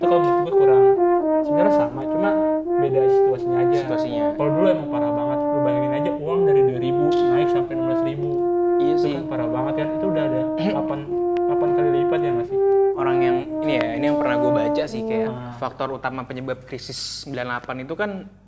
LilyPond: \new Staff \with { instrumentName = "horn" } { \time 4/4 \tempo 4 = 125 f'4 g'4 f'8 dis'8 d'4 | dis'4. f'8 g'4 f'4 | dis'8 d'8 dis'4 d'2~ | d'4 g'4 f'2 |
e'4 f'2 dis'4~ | dis'2. f'4~ | f'2 g'4 f'4 | dis'4 d'2 a4 | }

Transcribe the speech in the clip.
itu kalau menurut gue kurang. Sebenarnya sama, cuma beda situasinya aja. Situasinya. Kalau dulu emang parah banget. Lu bayangin aja uang dari 2000 naik sampai 16.000 ribu. Iya Itu sih. kan parah banget kan. Itu udah ada 8, 8 kali lipat ya nggak sih? Orang yang ini ya, ini yang pernah gue baca sih kayak Ah. faktor utama penyebab krisis 98 itu kan